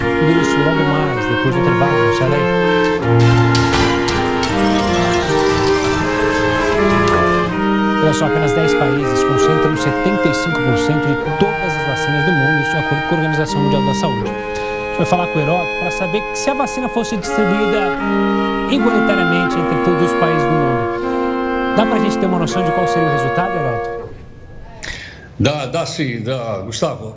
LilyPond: <<
  \new Staff \with { instrumentName = "oboe" } { \time 4/4 \tempo 4 = 80 ais'4. c''8 cis''4 c''4 | ais'1 | c''4 d''4 dis''4 f''4 | dis''4 f''2 g''4~ |
g''2 ais''4 gis''4~ | gis''2. f''4 | dis''4 f''4 cis''2 | c''2 cis''2 | }
  \new Staff \with { instrumentName = "violin" } { \time 4/4 f'4 fis'4 ais'4 a'4 | f'2 dis'8 f'8 g'4 | gis'2 ais'4 gis'4 | g'4 c''4 ais'2~ |
ais'2. c''4~ | c''2. gis'4 | ais'4 f'2.~ | f'1 | }
  \new Staff \with { instrumentName = "clarinet" } { \time 4/4 cis'4. dis'8 f'4. dis'8 | cis'4. c'8 ais4 dis'4~ | dis'4 f'4 dis'4. d'8 | dis'2 d'4 dis'4~ |
dis'1~ | dis'2. cis'4~ | cis'4 c'2 ais4 | c'2 ais2 | }
  \new Staff \with { instrumentName = "double bass" } { \time 4/4 ais8 gis8 fis4 f8 dis8 f4 | ais,4 ais8 gis8 g8 f8 dis4 | gis4 g8 f8 g4 gis8 ais8 | c'8 ais8 gis4 ais4 dis4~ |
dis4 dis'4 g4 gis4~ | gis2. cis'4 | g4 a4 ais2~ | ais4 a4 ais2 | }
>>